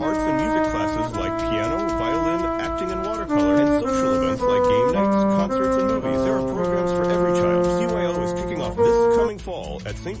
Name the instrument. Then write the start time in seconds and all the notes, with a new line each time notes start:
bassoon
0.00 D#4
1.12 E4
3.28 D4
3.82 C4
4.38 B3
4.93 G3
5.47 C4
6.00 C3
6.56 F3
8.76 A#3